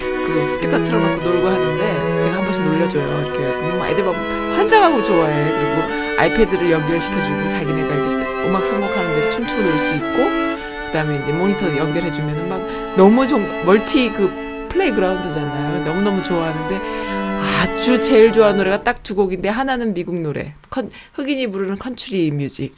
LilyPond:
<<
  \new Staff \with { instrumentName = "violin" } { \time 4/4 \tempo 4 = 102 b'4. cis''8 dis''4 cis''4~ | cis''4 dis''2 e''4 | cis''4 e''4 fis''4 g''4~ | g''4 e''2 f''4 |
g''4 e''4 fis''2~ | fis''4 e''2.~ | e''4 fis''2.~ | fis''4 e''2 fis''4 | }
  \new Staff \with { instrumentName = "violin" } { \time 4/4 fis'4 gis'8 ais'8 b'2 | ais'4 b'2. | a'2. b'4~ | b'4 g'4 c''2 |
b'4 a'2.~ | a'1~ | a'1 | b'2 a'2 | }
  \new Staff \with { instrumentName = "viola" } { \time 4/4 dis'4 e'4 fis'4 gis'4 | fis'2. e'4~ | e'2 d'2~ | d'4 c'4 g'4 a'4 |
d'4 e'4 d'2~ | d'4 cis'2.~ | cis'4 d'2.~ | d'2 cis'4 a4 | }
  \new Staff \with { instrumentName = "cello" } { \time 4/4 b4 e4 b,4 e4 | fis4 b4. a8 gis4 | a8 b8 cis'4 d'4 b4 | g4 c'4. b8 a4 |
b4 cis'4 d'4 d4~ | d4 a2.~ | a4 d'4 d4 d'8 cis'8 | b8 a8 g4 a4 d4 | }
>>